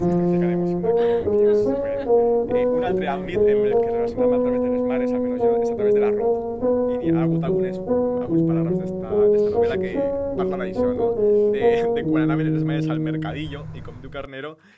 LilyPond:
\new Staff \with { instrumentName = "tuba" } { \time 4/4 \tempo 4 = 145 f2 ais4 gis4 | cis'4 ais4 b4 fis4 | gis4 ais4 b2~ | b4 ais4 gis4 ais4 |
b4 e4 fis4 b4 | e4 fis4 gis4 ais8 fis8 | cis'4 fis4 b8 ais8 gis4 | ais4 dis2. | }